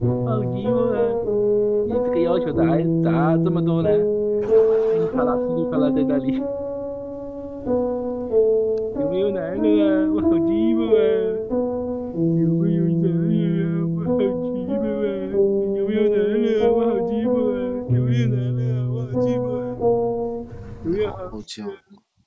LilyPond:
\new Staff \with { instrumentName = "tuba" } { \time 4/4 \tempo 4 = 94 b,4 b8 ais8 gis4 b4 | e2 gis4 a4 | b4 c'4 cis'2 | b4 a4 cis'4 dis'4 |
e'4 a4 b4 e4~ | e2 b4 cis'4 | g4 gis4 ais4 b4 | b,2 b4 ais4 | }